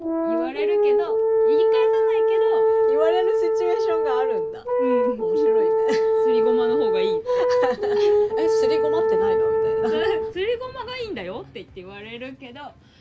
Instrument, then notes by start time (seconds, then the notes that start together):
horn
0.00 E4
0.54 G#4
1.05 A4
4.65 B4
5.19 A4
7.25 B4
7.78 G#4
8.29 A4